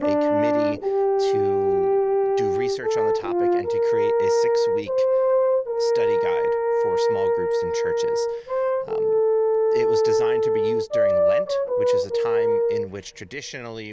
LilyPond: \new Staff \with { instrumentName = "horn" } { \time 4/4 \tempo 4 = 149 d'2 g'2~ | g'2. a'4 | f'4 ais'2. | c''2 ais'2~ |
ais'1~ | ais'4 c''4 a'2~ | a'2. d''4~ | d''8 cis''8 b'4 ais'2 | }